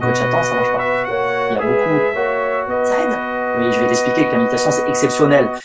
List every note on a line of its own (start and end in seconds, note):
0.00 0.55 B2
0.00 1.59 F#4
0.00 1.07 B4
0.00 0.78 D#5
0.55 1.08 B3
0.78 1.04 E5
1.04 1.62 A#3
1.04 1.61 C#5
1.04 1.58 F#5
1.59 2.14 G#3
1.59 2.12 G#4
1.59 2.13 B4
1.59 2.67 E5
2.13 2.66 A#3
2.13 5.60 F#4
2.13 2.67 C#5
2.66 5.60 B3
2.66 5.60 B4
2.66 5.60 D#5